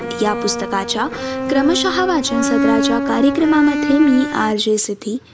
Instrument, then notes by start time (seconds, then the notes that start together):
double bass
0.00 A#3
1.15 C4
2.26 C#4
3.41 D4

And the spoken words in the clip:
या पुस्तकाच्या क्रमशः वाचन सत्राच्या कार्यक्रमामध्ये मी आर जे सिद्धी